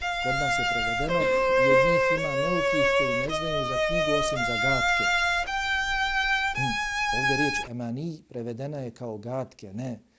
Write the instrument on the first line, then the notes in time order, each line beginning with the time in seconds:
violin
0.00 F5
1.08 C5
2.17 C#5
3.29 D#5
4.36 F5
5.46 G5
6.55 G#5